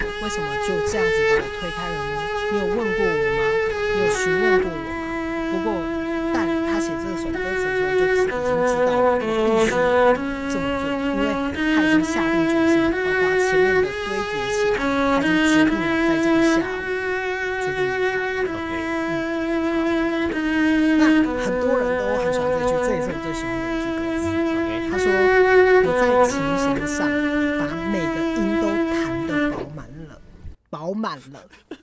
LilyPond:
\new Staff \with { instrumentName = "cello" } { \time 4/4 \tempo 4 = 65 gis'4 a'8 gis'4. a'4 | gis'8 fis'8 e'2. | fis'4 b4 a8 b8 cis'4~ | cis'8 dis'8 e'4 fis'4 gis'4 |
cis'8 dis'8 e'4 fis'2 | e'2 dis'4 b4~ | b4 e'2 fis'4 | b8 cis'8 d'4 e'4.~ e'16 d'16 | }